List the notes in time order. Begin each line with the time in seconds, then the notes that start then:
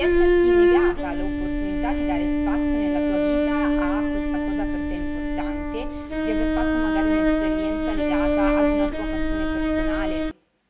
0.00 F4
0.96 D4
6.09 D#4
7.97 D4
8.92 D#4